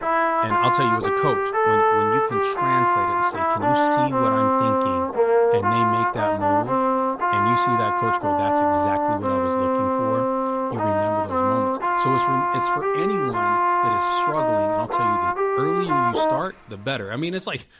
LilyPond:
\new Staff \with { instrumentName = "trombone" } { \time 4/4 \tempo 4 = 117 e'4 f'4 g'4 a'4~ | a'8 g'8 f'4. e'8 d'4 | c'2 ais4 f'4 | dis'8 d'8 c'4 f'2 |
d'2 c'2~ | c'4 dis'4 c'4 f'4~ | f'4 g'4 f'2 | dis'4 f'4 g'4 f'8 dis'8 | }